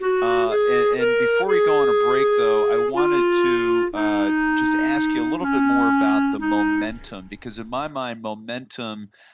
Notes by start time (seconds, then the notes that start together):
0.00 F#4
0.48 G#4
0.97 A#4
1.46 G#4
2.93 F4
3.92 D#4
5.40 C#4
6.38 D#4